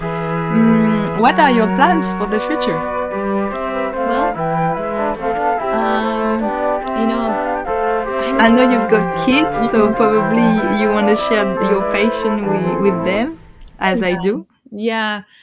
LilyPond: <<
  \new Staff \with { instrumentName = "flute" } { \time 4/4 \tempo 4 = 145 e''2. cis''4~ | cis''4. d''2~ d''8~ | d''8 e''4 f''4 g''4 e''8~ | e''8 f''4 e''8 d''8 c''4 d''8~ |
d''8 e''4. f''16 g''16 f''4 e''8~ | e''8 f''4 g''4 f''4 e''8 | f''8 g''2 f''8 e''4 | d''4 c''4 b'8 a'4. | }
  \new Staff \with { instrumentName = "flute" } { \time 4/4 b'2. ais'4~ | ais'4. b'2~ b'8~ | b'8 c''8 b'8 c''4 b'4.~ | b'8 a'4 g'4 a'4 g'8~ |
g'2~ g'8 c''4.~ | c''2. b'8 c''8~ | c''4. b'8 c''8 d''4 c''8~ | c''8 b'4 a'8 gis'4 e'4 | }
  \new Staff \with { instrumentName = "trombone" } { \time 4/4 gis'2. fis'4~ | fis'2.~ fis'8 g'8~ | g'4. c'8 d'8 e'4. | d'8 c'8 d'8 e'2 d'8~ |
d'8 c'4 d'4 a'4 g'8~ | g'8 a'4 g'4 a'8 g'4 | f'8 e'8 d'8 e'4 d'8 e'8 g'8 | a'8 e'4. d'8 c'4. | }
  \new Staff \with { instrumentName = "cello" } { \time 4/4 e2. fis4~ | fis4. b2 g8~ | g8 c'4 a4 e4 gis8~ | gis8 a8 b8 c'8 b8 a4 b8~ |
b8 c'4 b4 a4 c'8 | ais8 a8 g8 f8 e8 d4 c8 | d8 e8 f8 g8 a8 b8 c'4 | fis8 gis8 a4 e4 a,4 | }
>>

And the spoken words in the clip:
mm, what are your plans for the future Well, um, you know, I i know you've got kids so Mhm. probably you want to share your passion with, with them as i do Yeah.